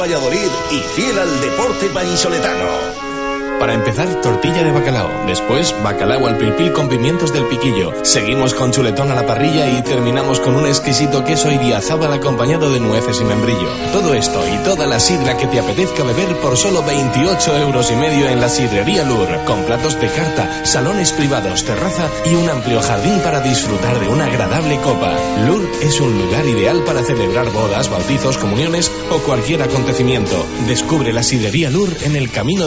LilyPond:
<<
  \new Staff \with { instrumentName = "flute" } { \time 4/4 \tempo 4 = 61 e''2 fis''4 gis''4 | fis''2 f''8 dis''8 cis''4 | dis''4 f''4 dis''4 f''4 | cis''4 dis''4 f''4 fis''4 |
dis''4 f''4. fis''4. | g''2 dis''4 f''4 | dis''4 f''4 cis''2 | dis''4 b'4 ais'8 gis'4. | }
  \new Staff \with { instrumentName = "violin" } { \time 4/4 b'4 cis''4 dis''4 cis''8 c''8 | ais'4 c''4 gis'4 ais'4 | gis'2 fis'4 gis'4 | fis'2 gis'4 fis'4~ |
fis'4 b'4 ais'2~ | ais'2 c''4 gis'4 | ais'4 c''4 ais'2~ | ais'4. gis'8 g'4 dis'4 | }
  \new Staff \with { instrumentName = "viola" } { \time 4/4 gis'2 a'4 gis'4 | fis'8 f'8 dis'4 f'2 | dis'4 cis'8 c'8 cis'4 b4 | cis'4 b2 cis'4 |
dis'2 d'4 dis'4~ | dis'2. cis'4~ | cis'4 c'4 f'2 | dis'2 cis'8 b4. | }
  \new Staff \with { instrumentName = "bassoon" } { \time 4/4 e'4 cis'4 c'4 cis'4 | dis'4 gis4 cis'4 ais4 | c'4 cis'4 ais4 gis4 | ais4 b4 gis4 ais4 |
b4 gis4 ais4 dis4~ | dis2 gis4 cis'4 | g4 a4 ais2 | g4 gis4 dis4 gis,4 | }
>>